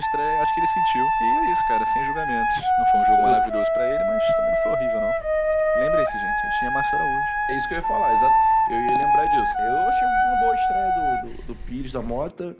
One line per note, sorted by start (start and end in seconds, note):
0.00 2.15 A5
2.15 2.58 G#5
2.60 3.47 F#5
3.48 5.21 E5
5.21 6.06 D#5
6.06 7.80 G#5
7.81 8.67 A5
8.67 9.52 G#5
9.52 11.26 F#5